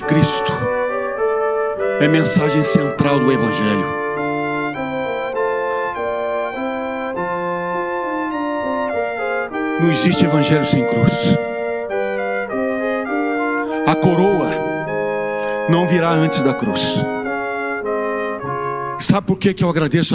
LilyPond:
<<
  \new Staff \with { instrumentName = "trumpet" } { \time 4/4 \tempo 4 = 101 d''2. e''4~ | e''4 d''2 f''4 | g''4 a''4 g''2 | a''2 ais''4 f''4 |
g''4 f''2. | g''8 f''8 dis''4 f''4 g''4~ | g''4 gis''2 fis''4 | gis''8 fis''8 f''4 dis''4 cis''4 | }
  \new Staff \with { instrumentName = "horn" } { \time 4/4 a'4 b'8 cis''8 d''2 | cis''4 a'2. | c''2 d''4 c''4~ | c''2 d''4. c''8 |
ais'8 c''8 d''2.~ | d''4 c''4 ais'2~ | ais'4 c''2 cis''4 | gis'1 | }
  \new Staff \with { instrumentName = "trombone" } { \time 4/4 fis'4. g'8 a'4 b'4 | a'8 g'8 f'2. | e'4 f'2 e'4 | f'2. ais'8 gis'8 |
g'4 a'4 ais'2 | b'4 g'8 gis'8 g'8 f'8 dis'4~ | dis'2. cis'4 | dis'4 cis'4 c'4 f'4 | }
  \new Staff \with { instrumentName = "tuba" } { \time 4/4 d'8 cis'8 b4 a4 g4 | a4 d2 d'4 | c'8 ais8 a4 ais4 c'4 | f4 f'8 dis'8 d'8 c'8 ais4 |
dis'4 d'4 ais2 | g4 c'4 d'4 dis'4 | dis4 gis2 ais4 | c'4 cis'4 gis4 cis4 | }
>>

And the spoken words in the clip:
Cristo é mensagem central do Evangelho. Não existe Evangelho sem cruz. A coroa não virá antes da cruz. Sabe por que, que eu agradeço